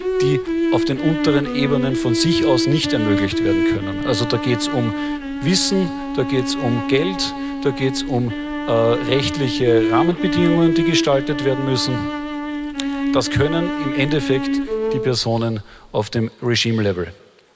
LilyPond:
\new Staff \with { instrumentName = "viola" } { \time 4/4 \tempo 4 = 127 fis'4 e'4 d'4 b4 | e'2 d'4 e'4 | d'2. cis'4~ | cis'1~ |
cis'4. d'2~ d'8~ | d'8 e'4 d'4 e'4 d'8~ | d'2. cis'4 | d'2 cis'4 a4 | }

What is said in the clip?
die auf den unteren Ebenen von sich aus nicht ermöglicht werden können. Also da geht es um Wissen, da geht es um Geld, da geht es um äh, rechtliche Rahmenbedingungen, die gestaltet werden müssen. Das können im Endeffekt die Personen auf dem Regime-Level.